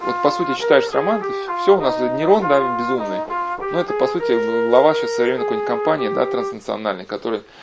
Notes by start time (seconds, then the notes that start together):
0.00 F4
0.59 A#4
0.92 G#4
1.21 G4
1.47 F4
1.80 D#4
2.41 F4
2.98 D#4
3.28 F4
3.61 G4
3.88 G#4
4.19 A#4
5.37 G#4
5.96 G4